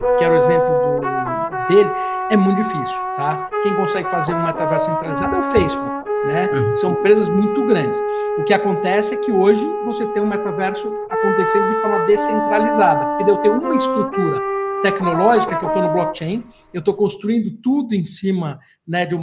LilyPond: \new Staff \with { instrumentName = "trombone" } { \time 4/4 \tempo 4 = 119 b2 fis'8 e'8 fis'4~ | fis'2. gis'4 | fis'8 e'8 dis'4 cis'2 | gis'1~ |
gis'1~ | gis'2 a'2 | d'2. c'4 | g'4.~ g'16 f'16 e'8 fis'16 e'16 dis'4 | }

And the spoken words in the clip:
que era o exemplo do, dele, é muito difícil, tá? Quem consegue fazer um metaverso centralizado é o Facebook, né? Uhum. São empresas muito grandes. O que acontece é que hoje você tem um metaverso acontecendo de forma descentralizada, porque eu tenho uma estrutura tecnológica, que eu estou no blockchain, eu estou construindo tudo em cima né, de um